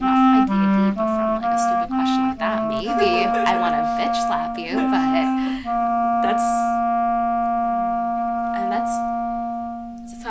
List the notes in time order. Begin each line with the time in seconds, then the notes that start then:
0.00 C4
0.46 G3
0.95 A3
1.40 A#3
1.87 C4
2.36 A3
2.84 A#3
4.68 C4
5.61 A#3